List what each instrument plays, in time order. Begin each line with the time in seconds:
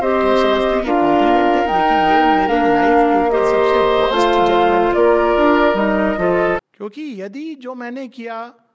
0.00 bassoon C4, clarinet G4, oboe C5, flute D#5
0.83 bassoon D4, clarinet F4, oboe A#4, flute F5
1.64 bassoon D#4, clarinet D#4, flute G5
2.47 bassoon A#3, clarinet D4, flute F5
3.30 clarinet G4, oboe C5, flute D#5
4.09 bassoon A3, clarinet F4, flute F5
4.93 bassoon A#3, oboe A#4, flute D5
5.36 bassoon D4
5.74 bassoon G3, clarinet D#4, flute D#5
6.17 bassoon F3, clarinet F4, oboe A4